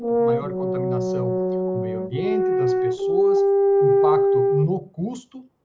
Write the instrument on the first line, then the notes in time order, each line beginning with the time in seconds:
horn
0.00 A#3
0.41 F#3
2.11 F#4
2.98 G4